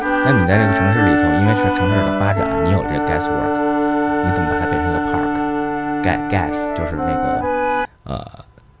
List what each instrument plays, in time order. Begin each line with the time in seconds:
0.00 bassoon B3, clarinet D4, oboe G4, flute G5
0.47 clarinet A3, bassoon C#4, oboe A4
0.93 clarinet D4, bassoon D4, flute F#5
1.42 bassoon B3, oboe B4
1.87 bassoon G3, flute E5
2.32 bassoon A3, clarinet C#4, oboe A4
2.79 bassoon D3, clarinet D4, flute F#5
6.47 bassoon D4
6.68 flute E5
6.96 bassoon C4, flute F#5
7.39 bassoon B3, oboe B4, flute G#5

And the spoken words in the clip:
那你在这个城市里头，因为是城市的发展，你有这个 gas work，你怎么把它变成一个 park？Gas 就是那个 呃